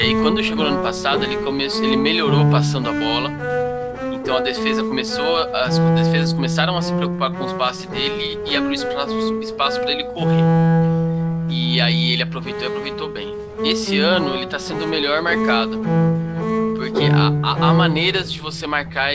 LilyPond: \new Staff \with { instrumentName = "double bass" } { \time 4/4 \tempo 4 = 106 a4 fis4 gis4 a4 | d4 d'4 b4 c'8 b8 | a4 b4 e2 | f4 fis4 gis4 cis'8 b8 |
a4 b4 e2~ | e2 gis2 | a8 g8 fis4 gis4 a4 | e4 a4 d4 e4 | }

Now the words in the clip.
aí, quando chegou no ano passado, ele, come, ele melhorou passando a bola. Então a defesa começou, as defesas começaram a se preocupar com os passes dele e abriu espaço, para ele correr. E aí ele aproveitou e aproveitou bem. Esse ano ele está sendo melhor marcado. Porque há, há, maneiras de você marcar